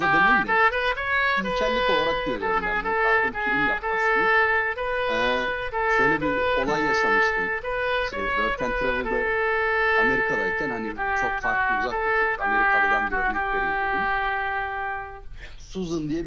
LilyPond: \new Staff \with { instrumentName = "oboe" } { \time 4/4 \tempo 4 = 126 g'4 a'8 b'8 cis''4 b'4~ | b'4 a'8 gis'8 a'4 gis'4 | a'2 b'2 | a'4 b'4 a'2 |
b'4 cis''4 b'4 a'4~ | a'2. g'4 | fis'4 a'4 g'4. fis'8 | g'1 | }